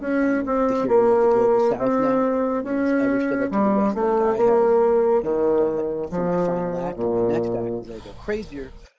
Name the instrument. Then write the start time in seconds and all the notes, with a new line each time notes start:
bassoon
0.00 C#4
0.45 C4
0.88 A#3
1.78 C4
2.63 C#4
3.51 G3
3.94 A3
4.36 A#3
5.22 D#3
6.10 F3
6.95 A#2